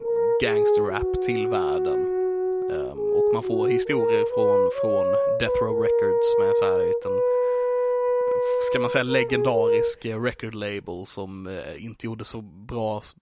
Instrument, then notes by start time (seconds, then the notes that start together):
horn
0.00 A#4
0.43 G#4
0.88 F#4
2.94 G#4
3.40 F#4
3.85 A#4
4.29 B4
4.72 C#5
5.44 B4
5.66 A#4
7.02 B4
9.07 A#4
9.29 G#4
9.50 A#4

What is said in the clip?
gangsterrap till världen. Ehm, och man får historier från, från Death Row Records med så här en ska man säga legendarisk eh, record label som eh, inte gjorde så bra